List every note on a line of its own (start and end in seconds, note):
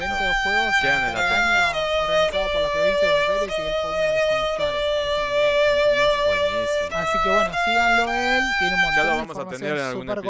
0.00 1.15 G5
1.15 1.73 F5
1.73 2.31 D#5
2.32 3.47 D5
3.48 4.58 D#5
4.58 6.89 D5
6.91 7.48 E5
7.52 8.06 F5
8.06 9.22 G5